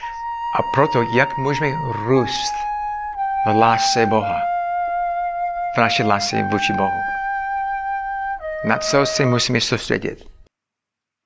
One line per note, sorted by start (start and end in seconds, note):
0.00 2.10 A#5
2.10 3.14 G#5
3.14 4.19 G5
4.19 6.29 F5
6.29 8.39 G5
8.39 9.44 D#5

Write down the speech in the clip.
A proto, jak můžeme růst v lásce Boha? V naší lásce vůči Bohu. Na co se musíme soustředit?